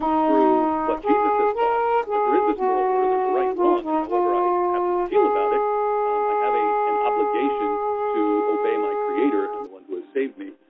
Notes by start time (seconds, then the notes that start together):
0.00 D#4
1.03 G#4
1.54 A#4
2.06 G#4
2.55 F#4
3.54 F4
3.82 D#4
4.07 F4
5.09 G#4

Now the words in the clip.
through what Jesus has taught that there is this moral order. There's a right and wrong, and however I happen to feel about it, um, I have a an obligation to obey my Creator and the one who has saved me.